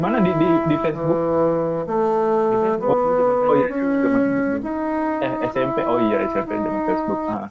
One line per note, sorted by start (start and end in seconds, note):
0.00 0.92 E4
0.93 1.85 E3
1.86 2.79 A3
2.79 3.68 B3
3.68 4.60 C#4
4.62 5.54 D#4
5.54 6.46 E4
6.46 7.36 D#4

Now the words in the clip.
mana? Di, di di Facebook? Di Facebook Oh, dulu zaman oh Facebook iya, tuh. Zaman zaman- eh SMP oh iya SMP zaman Facebook. Ah